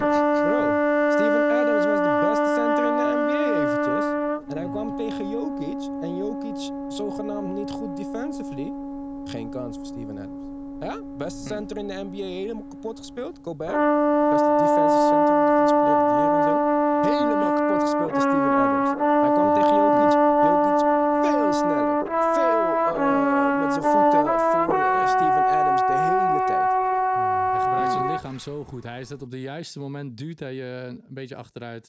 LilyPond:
\new Staff \with { instrumentName = "trombone" } { \time 4/4 \tempo 4 = 68 d'1~ | d'4 cis'2.~ | cis'1~ | cis'2.~ cis'8 d'8~ |
d'1~ | d'8 cis'4 d'2~ d'8~ | d'4 e'4 cis'4 d'8 e'8 | fis'1 | }